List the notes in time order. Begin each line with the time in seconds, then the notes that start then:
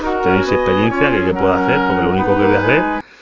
0.00 D#4 F#4 A#4 F#5
0.24 C#4
0.35 G#5
0.44 B3 D#5
0.87 C#4 F4 C#5
1.10 G#4
1.30 F#3 C#4 A#4 F#5
2.16 B3 D#4 B4
2.39 A#3
2.60 G#3 G#5